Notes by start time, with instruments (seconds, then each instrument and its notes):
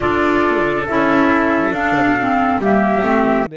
0.00 double bass D4, clarinet F4, trumpet A4, flute D5
0.86 double bass C#4, clarinet E4, flute E5
1.70 double bass D4, clarinet D4, flute F5
2.19 clarinet C4
2.58 double bass G3, clarinet A#3, trumpet G4, flute E5
3.02 double bass A3, clarinet C4